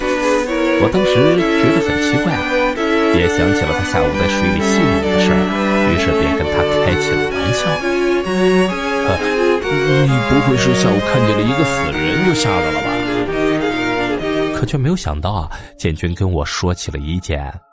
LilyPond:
<<
  \new Staff \with { instrumentName = "violin" } { \time 4/4 \tempo 4 = 131 b'4 cis''4 d''4 e''4 | fis''4 g''4 e''4 fis''4~ | fis''4 g''4 e''4 d''8 e''8~ | e''2 d''4 fis''4 |
gis''2 ais''4 gis''4~ | gis''4 fis''4 f''4 dis''4~ | dis''4 f''4 fis''4 f''4~ | f''4 dis''8. f''4~ f''16 dis''4 | }
  \new Staff \with { instrumentName = "violin" } { \time 4/4 fis'8 gis'8 ais'4 b'4 a'4~ | a'4 b'4 a'2 | b'2 a'2 | b'4 a'2. |
d''4 cis''2. | gis'4 ais'8 c''8 cis''2 | c''4 cis''4 ais'2~ | ais'8 gis'8 g'8. gis'16 ais'8. gis'16 g'4 | }
  \new Staff \with { instrumentName = "viola" } { \time 4/4 d'4 e'4 fis'4 e'4 | d'2 e'4 d'4~ | d'2 cis'4 d'4~ | d'4 cis'4 fis'2~ |
fis'4 f'4 fis'4 gis'4 | dis'8 f'8 fis'4 gis'4 ais'4 | gis'2 dis'2 | d'4 dis'4. d'8 dis'4 | }
  \new Staff \with { instrumentName = "cello" } { \time 4/4 b2. cis'4 | d'4 b4 cis'4 d'4 | b4 g2 fis4 | g4 a4 d2 |
cis'8 b8 cis'4 fis4 cis'4 | c'4 ais4 gis4 fis4 | gis4 cis4 dis4 ais4 | ais,4 dis4 ais,4 dis4 | }
>>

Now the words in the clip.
我当时觉得很奇怪啊，也想起了他下午在水里戏弄我的事儿，于是便跟他开起了玩笑。呃。你不会是下午看见了一个死人就吓着了吧？可却没有想到啊，建军跟我说起了一件